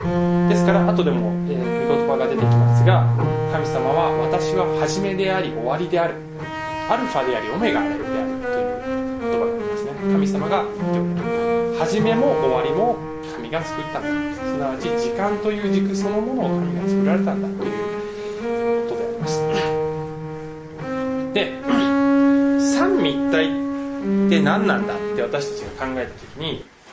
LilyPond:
\new Staff \with { instrumentName = "double bass" } { \time 4/4 \tempo 4 = 75 f2 ais4 ais,4 | dis1 | dis'4. d'8 c'8 b8 c'8 ais8 | gis8 g8 gis8 f8 ais4 dis4~ |
dis4 dis'8 d'8 c'8 ais8 gis8 g8 | gis8 f8 g4 gis4 ais4 | dis2 c'4 cis'4~ | cis'2 g4 gis4 | }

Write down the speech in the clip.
ですから後でも、えー御言葉が出てきますが神様は私は初めであり終わりである。アルファでありオメガであるという言葉がありますね。神様が言っておられる。始めも終わりも神が作ったんだ。すなわち時間という軸そのものを神が作られたんだ。ということであります。で三位一体って何なんだって私たちが考えた時に